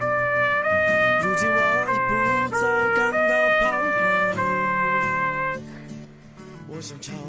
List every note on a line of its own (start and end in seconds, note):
0.00 0.62 D5
0.62 1.22 D#5
1.22 1.85 D5
1.87 2.49 C5
2.51 3.12 A#4
3.12 3.72 D#5
3.72 4.34 D5
4.36 5.61 C5